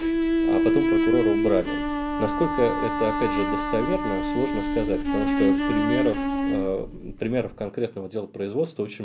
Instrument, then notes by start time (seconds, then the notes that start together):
viola
0.00 E4
1.65 D4
5.05 C#4
5.57 D4
6.13 C#4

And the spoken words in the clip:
А потом прокурора убрали. Насколько это, опять же, достоверно, сложно сказать, потому что примеров, примеров конкретного дела производства очень